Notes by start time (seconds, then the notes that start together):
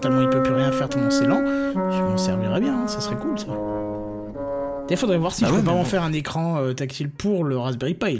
0.00 C4
0.87 C#4
1.74 F#3
2.59 G#3
3.46 G#2
4.33 C#3